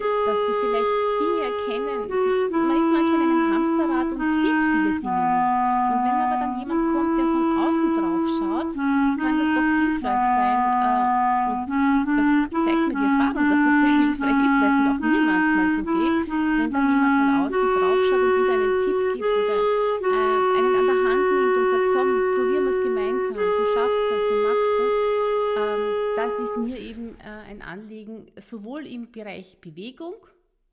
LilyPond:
\new Staff \with { instrumentName = "clarinet" } { \time 4/4 \tempo 4 = 72 gis'2~ gis'8 fis'8 e'4~ | e'4 dis'4 b2 | e'2~ e'8 cis'8 dis'4 | b2 cis'8 d'8 e'8 cis'8 |
d'4 cis'4 dis'4 e'8 dis'8 | cis'4 fis'2 gis'4 | fis'1 | gis'1 | }